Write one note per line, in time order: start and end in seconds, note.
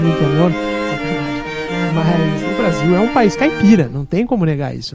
0.00 0.23 C4
0.00 0.96 D#4
0.00 0.48 G4
0.00 0.49 D#5
0.23 0.47 A#3
0.49 0.97 G#3
0.49 0.97 C5
0.49 1.45 F5
0.96 1.45 A#3
0.96 1.44 D4
0.96 2.38 A#4
1.44 1.69 D#3
1.44 1.68 D#4
1.44 1.68 G5
1.68 1.93 F3
1.68 1.94 D4
1.68 1.92 F5
1.92 2.40 G3
1.92 2.89 D#4
1.92 2.40 D#5
2.38 2.88 G#3
2.38 2.86 C5
2.38 3.36 F5
2.88 3.35 A#3
2.88 3.35 D4
2.88 3.84 A#4
3.35 3.83 D#3
3.35 3.83 A#3
3.35 3.85 G5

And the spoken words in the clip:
muito amor, sacanagem. Mas o Brasil é um país caipira, não tem como negar isso,